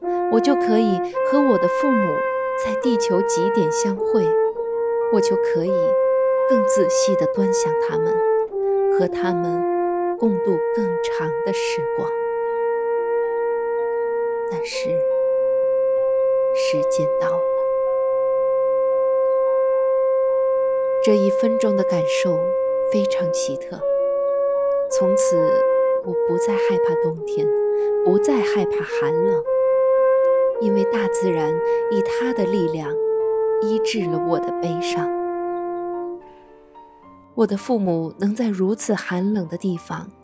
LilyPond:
\new Staff \with { instrumentName = "horn" } { \time 4/4 \tempo 4 = 53 f'4 c''4. ais'4 a'8 | ais'4 c''4. ais'8 a'8 g'8 | f'4 ais'2.~ | ais'4 c''2.~ |
c''1~ | c''4 cis''4 c''4 ais'4 | gis'4. ais'8 c''4 ais'4~ | ais'4 a'4 f'2 | }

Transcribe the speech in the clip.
我就可以和我的父母在地球极点相会，我就可以更仔细地端详他们，和他们共度更长的时光。但是，时间到了，这一分钟的感受非常奇特。从此，我不再害怕冬天，不再害怕寒冷。因为大自然以它的力量医治了我的悲伤。我的父母能在如此寒冷的地方